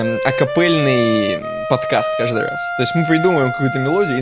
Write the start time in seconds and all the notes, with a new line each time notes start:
0.00 C5
0.46 D5
1.40 D#5
2.32 F5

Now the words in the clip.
акапельный подкаст каждый раз. То есть мы придумываем какую-то мелодию и